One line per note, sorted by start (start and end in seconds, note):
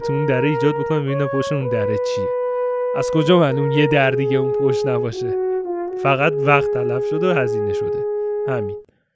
0.00 1.06 A#4
1.06 1.60 C#5
1.61 3.48 B4
3.48 4.00 A#4
4.00 5.07 G#4
5.12 5.64 F#4
5.64 5.88 F4
5.88 6.15 F#4
6.17 8.84 G#4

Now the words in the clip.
تو اون دره ایجاد بکنن ببینن پشت اون دره چیه. از کجا معلوم یه در دیگه اون پشت نباشه. فقط وقت تلف شده و هزینه شده. همین.